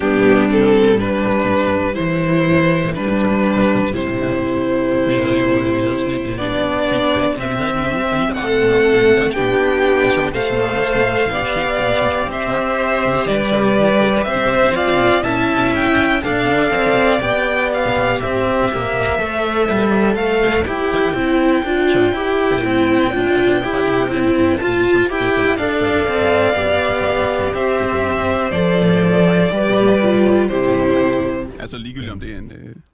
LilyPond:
<<
  \new Staff \with { instrumentName = "violin" } { \time 4/4 \tempo 4 = 61 g'8 a'8 b'4 c''4 b'4 | c''2~ c''8 d''4 e''8~ | e''8 fis''4 g''4 f''4.~ | f''8 e''4 d''4 e''8 f''8 a''8 |
g''8 f''4 g''8 f''8 e''4.~ | e''8 f''8 g''2.~ | g''4 a''8 g''8 f''2 | e''4 d''2 c''4 | }
  \new Staff \with { instrumentName = "violin" } { \time 4/4 d'4 g'2.~ | g'1~ | g'8 a'4 g'4 c''4 d''8~ | d''8 c''4 b'4 c''8 d''8 e''8~ |
e''8 d''2 c''4.~ | c''1~ | c''2 d''2 | c''2 b'4 g'4 | }
  \new Staff \with { instrumentName = "viola" } { \time 4/4 b8 c'8 d'4 e'4 d'4 | e'2~ e'8 d'4 c'8~ | c'4. d'4 a'4 g'8~ | g'2. f'8 e'8~ |
e'8 a'4 g'2 a'8~ | a'4 g'8 e'8 f'8 g'8 e'8 f'8 | g'8 e'8 f'8 g'8 a'4 g'4~ | g'4 a'4 g'8 f'8 e'4 | }
  \new Staff \with { instrumentName = "cello" } { \time 4/4 g2 e4 g4 | c2~ c8 b4 c'8~ | c'8 a4 b4 a4 b8~ | b8 c'4 g4 c'4 cis'8~ |
cis'8 d'8 c'8 b4 c'8 ais8 a8 | g8 a8 e'8 c'8 d'8 e'8 c'8 d'8 | e'8 c'8 f'8 e'8 d'8 c'8 b4 | c'4 f4 g4 c4 | }
>>